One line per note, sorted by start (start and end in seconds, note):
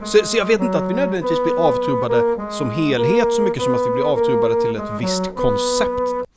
0.00 0.58 G#3
0.58 1.17 F#3
1.20 2.07 B3
2.07 2.37 A#3
2.37 2.96 G#3
2.96 3.55 A#3
3.57 4.14 B3
4.14 4.73 A#3
4.77 5.01 G#3
5.01 5.31 F#3
5.35 6.24 B3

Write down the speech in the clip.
så, så jag vet inte att vi nödvändigtvis blir avtrubbade som helhet så mycket som att vi blir avtrubbade till ett visst koncept.